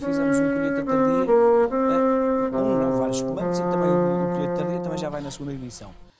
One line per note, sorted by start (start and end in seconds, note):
0.00 0.85 C#4
0.85 1.26 C4
1.26 1.68 A#3
1.69 2.50 C4
2.50 3.35 C3
3.38 5.07 F3